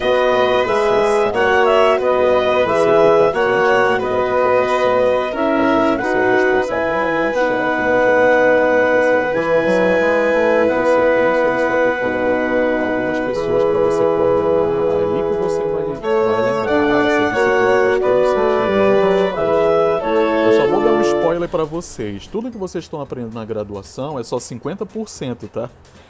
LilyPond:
<<
  \new Staff \with { instrumentName = "clarinet" } { \time 4/4 \tempo 4 = 90 dis''4 e''4 fis''8 e''8 dis''4 | e''4 fis''4 dis''2 | e''4 fis''4 gis''4 fis''4~ | fis''2 gis''2 |
fis''1 | e''1~ | e''4 fis''2 d''4~ | d''4 e''4 cis''4 d''4 | }
  \new Staff \with { instrumentName = "violin" } { \time 4/4 b'2 cis''4 b'4~ | b'4 cis''4 b'2 | ais'4 b'2.~ | b'1~ |
b'1~ | b'1 | cis''4 d''4 cis''4 b'4~ | b'2 a'2 | }
  \new Staff \with { instrumentName = "horn" } { \time 4/4 fis'4 gis'4 fis'2 | gis'4 fis'2. | e'4 fis'4 e'4 dis'4~ | dis'2 e'2~ |
e'2 dis'2 | gis'1 | a'2 fis'2 | g'4 gis'4 e'4 f'4 | }
  \new Staff \with { instrumentName = "bassoon" } { \time 4/4 b4 gis4 ais4 b4 | e4 ais4 b2 | cis'4 dis'4 e'4 b4~ | b2 e8 fis8 gis8 a8 |
b2 b,2 | e1 | a4 d'4 ais4 b8 a8 | g8 fis8 e4 a4 d4 | }
>>